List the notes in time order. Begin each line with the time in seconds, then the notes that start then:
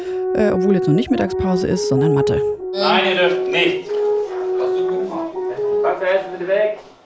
0.00 F#4
1.08 F4
1.26 F#4
1.72 G#4
2.58 F#4
3.85 G#4
4.26 F#4
5.10 E4
5.33 F#4
5.54 G#4